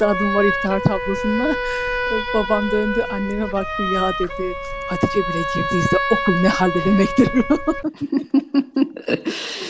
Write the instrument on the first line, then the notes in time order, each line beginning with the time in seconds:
oboe
0.00 C#5
0.69 B4
3.55 D#5
4.28 C#5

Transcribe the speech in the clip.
de adım var iftar tablosunda. Ee, babam döndü anneme baktı ya dedi Hatice bile girdiyse okul ne halde demektir.